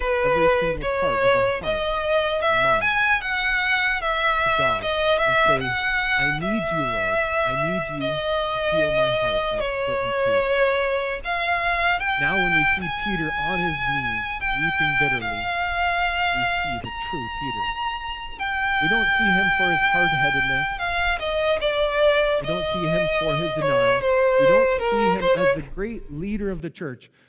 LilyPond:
\new Staff \with { instrumentName = "violin" } { \time 4/4 \tempo 4 = 75 b'4 cis''4 dis''4 e''8 gis''8 | fis''4 e''4 dis''8 e''8 fis''4 | e''2 dis''2 | cis''2 f''4 g''4 |
gis''2 g''4 f''4~ | f''4 ais''2 g''4~ | g''2 f''8 dis''8 d''4 | dis''4. cis''8 c''4 ais'8 c''16 cis''16 | }